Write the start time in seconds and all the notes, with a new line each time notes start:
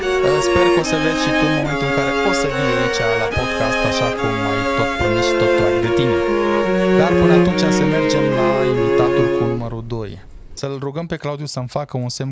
0.00 A#3 F#4 C#5 F#5
0.22 A#5
0.41 F4
0.79 C4 D#4 D#5 G#5
1.64 C#4 G#4 C#5 F5
2.49 C4 A#4 F#5
2.90 A#3
3.30 C4 G#4 D#5 G#5
3.93 G5
4.16 C#4 C#5 F5
4.98 A3 F4 C5
5.81 A#3 A#4 C#5
6.26 G#3
6.64 F#3 F#4
7.05 F3 F4 G#4
7.48 F#3 D#4 A#4
7.90 G#3 C5
8.33 F4 G#4
8.53 F#4
8.74 C#3 F4 C#5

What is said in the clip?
uh, sper că o să vezi și tu în momentul în care o să vii aici la podcast, așa cum ai tot promis și tot trag de tine. Dar până atunci să mergem la invitatul cu numărul 2. Să-l rugăm pe Claudiu să-mi facă un semn.